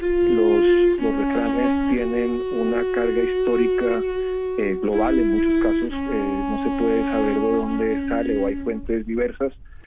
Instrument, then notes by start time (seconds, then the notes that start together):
viola
0.00 F4
0.98 C#4
1.97 F#4
4.93 E4
5.89 C#4